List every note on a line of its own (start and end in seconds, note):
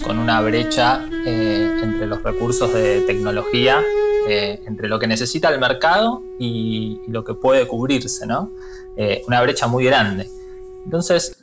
0.00 1.10 D#4
1.10 2.23 E4
2.27 3.40 F#4
3.40 4.53 G#4
4.53 11.32 F#4